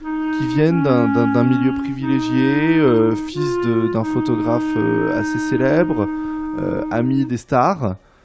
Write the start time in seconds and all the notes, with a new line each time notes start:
0.00 D#4
0.65 C#4
1.98 D#4
3.32 F4
3.98 D#4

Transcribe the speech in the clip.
qui viennent d'un- milieu privilégié, euh, fils d'un photographe euh, assez célèbre, euh, ami des stars,